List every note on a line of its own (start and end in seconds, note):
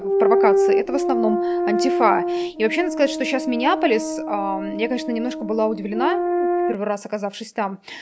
0.00 0.85 G4
0.86 2.54 F4
2.54 5.91 D#4
5.91 6.75 F4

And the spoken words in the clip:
в провокации? Это в основном антифа. И вообще, надо сказать, что сейчас Миннеаполис, я, конечно, немножко была удивлена, в первый раз оказавшись там,